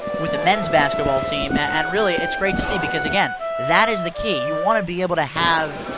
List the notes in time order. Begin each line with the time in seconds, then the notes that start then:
0.00 D5
0.52 E5
1.47 F#5
1.94 G5
2.43 F#5
3.38 E5
4.14 D5